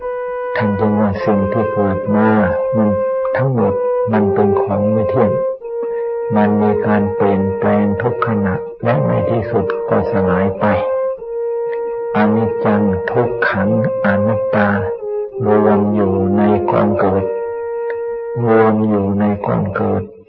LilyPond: \new Staff \with { instrumentName = "horn" } { \time 4/4 \tempo 4 = 102 b'2 c''4. b'8 | c''2 b'4 g'4 | c''4. ais'2~ ais'8~ | ais'2. c''4 |
ais'2 c''4 ais'4~ | ais'2. c''4~ | c''4 ais'8 gis'8 g'4 f'4~ | f'4 ais'2. | }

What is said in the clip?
ท่านจึงว่าสิ่งที่เกิดมามันทั้งหมดมันเป็นของไม่เที่ยงมันมีการเปลี่ยนแปลงทุกขณะ และในที่สุดก็สลายไปอนิจจังทุกขังอนัตตารวมอยู่ในกองเกิดรวมอยู่ในกองเกิด